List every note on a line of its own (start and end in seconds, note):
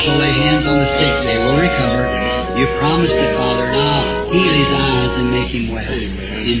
0.00 0.63 D#4
0.00 0.65 F#4
0.00 0.30 A#4
0.00 0.63 F#5
0.34 0.64 C5
0.63 0.94 C#4
0.63 1.23 G#4
0.63 2.16 C#5
0.63 1.23 F5
0.95 1.25 B3
1.23 1.85 A#3
1.23 3.05 F#4
1.23 1.55 F#5
1.55 1.83 F5
1.83 2.45 B3
1.83 2.43 D#5
2.16 2.44 B4
2.44 3.05 F#3
2.44 3.66 A#4
2.44 3.05 C#5
3.06 3.66 G3
3.06 4.27 D#4
3.06 3.34 D#5
3.34 3.64 C#5
3.67 3.96 G#3
3.67 4.89 G#4
3.67 4.28 B4
3.96 4.27 F#3
4.28 4.90 F3
4.28 5.51 C#4
4.28 4.89 C#5
4.89 5.51 F#3
4.89 5.50 F#4
4.89 5.49 A#4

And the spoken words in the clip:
shall lay hands on the sick, they will recover. You promised it, Father. Now heal his eyes and make him well. In